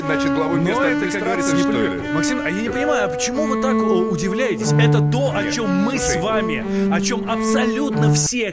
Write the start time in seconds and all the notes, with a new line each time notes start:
0.00 C#4
0.69 D4
1.32 C#4
2.01 D4
2.69 B3
3.34 A3
4.64 D3
5.31 D4
5.61 C#4
5.95 B3
6.31 A3
6.62 G3
7.29 A3
7.94 D3